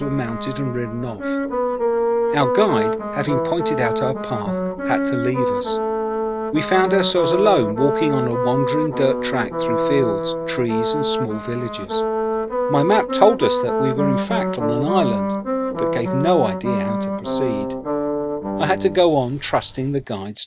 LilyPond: \new Staff \with { instrumentName = "bassoon" } { \time 4/4 \tempo 4 = 101 gis2 cis'8 b8 ais4 | b8 a8 gis8 e8 a4 gis8 fis8 | cis'4 b8 a4. gis8 fis8 | e4 a4 b4 b,4 |
e2 a4 gis4 | a4 b4 c'8 b8 a8 g8 | fis8 d8 g4 c'8 e8 fis4 | g4 c4 d4 g,4 | }